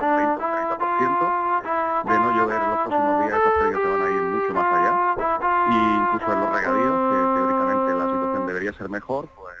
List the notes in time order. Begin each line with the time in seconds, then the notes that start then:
0.00 D4
0.39 E4
0.80 F4
1.64 E4
2.07 F4
2.49 E4
2.89 D4
3.31 A4
3.73 G4
4.55 F4
5.19 E4
5.41 F4
6.20 E4
6.64 C4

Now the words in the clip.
a un 20 o un 30%. De no llover en los próximos días, esas pérdidas se van a ir mucho más allá. Y incluso en los regadíos, que teóricamente la situación debería ser mejor, pues